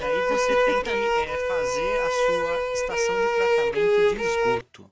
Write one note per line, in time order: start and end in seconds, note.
0.00 0.83 B4
0.84 1.26 A#4
1.26 2.89 B4
2.89 3.73 A#4
3.74 4.16 G#4
4.17 4.59 A#4